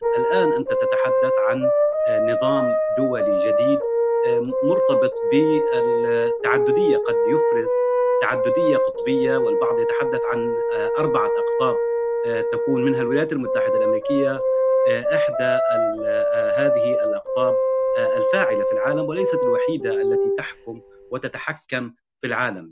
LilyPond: \new Staff \with { instrumentName = "horn" } { \time 4/4 \tempo 4 = 94 ais'4 c''4. d''8 dis''4~ | dis''4 d''4 ais'4 c''4 | ais'2 gis'4 ais'4 | b'4 c''4 ais'2~ |
ais'1~ | ais'4 c''4 cis''8 c''4 d''8 | e''4 d''2 c''4~ | c''2 b'4 g'4 | }